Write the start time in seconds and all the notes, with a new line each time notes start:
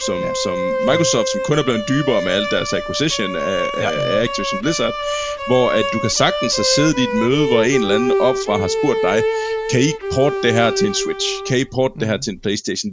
0.00 C5
1.51 D5
3.09 C#5
3.84 D5
4.24 C#5
4.63 D5
5.37 C#5
6.15 D5
6.52 C5
6.91 B4
7.31 A4
7.70 G4
8.45 A4
10.00 G4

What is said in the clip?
som, ja. som Microsoft, som kun er blevet dybere med alt deres acquisition af, ja. af Activision Blizzard, hvor at du kan sagtens have siddet i et møde, hvor en eller anden opfra har spurgt dig, kan I porte det her til en Switch? Kan I porte mm. det her mhm. til en Playstation?